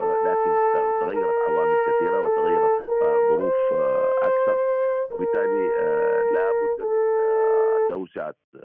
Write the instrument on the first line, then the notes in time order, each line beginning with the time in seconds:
horn
0.00 A4
1.13 A#4
2.24 A4
2.87 A#4
3.40 C5
5.10 A#4
6.80 A4